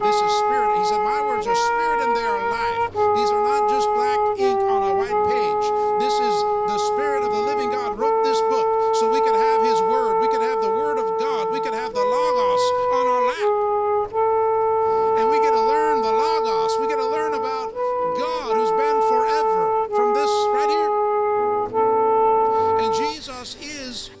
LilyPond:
\new Staff \with { instrumentName = "saxophone" } { \time 4/4 \tempo 4 = 83 gis'2 ais'2 | gis'2 g'4 gis'4~ | gis'2. a'4~ | a'1~ |
a'8 b'2 gis'4 a'8~ | a'1~ | a'8 b'4 a'2 gis'8~ | gis'2 a'2 | }